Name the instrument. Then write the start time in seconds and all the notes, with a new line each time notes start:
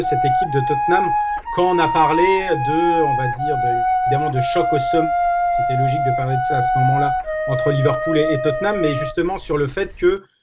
flute
0.00 F#5
0.43 G#5
1.44 A#5
2.38 G#5
3.36 F#5
4.33 F5
6.26 F#5
7.23 D#5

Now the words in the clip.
cette équipe de Tottenham quand on a parlé de, on va dire, de, évidemment de choc au sommet. C'était logique de parler de ça à ce moment-là entre Liverpool et, Tottenham, mais justement sur le fait que